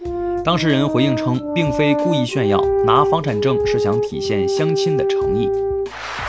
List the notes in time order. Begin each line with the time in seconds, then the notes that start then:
0.00 F4
0.46 D#4
1.37 D4
2.28 G4
3.19 G#4
4.10 G4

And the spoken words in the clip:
当事人回应称，并非故意炫耀，拿房产证是想体现相亲的诚意。